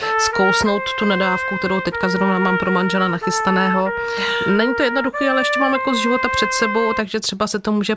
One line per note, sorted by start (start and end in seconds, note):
0.01 0.32 A4
0.32 0.64 A#4
0.65 1.91 C5
1.91 3.19 A#4
3.21 3.85 A4
3.85 5.12 A#4
5.12 5.74 D5
5.74 7.01 C5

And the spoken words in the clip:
zkousnout tu nadávku, kterou teďka zrovna mám pro manžela nachystané jiného. Není to jednoduché, ale ještě máme kus života před sebou, takže třeba se to může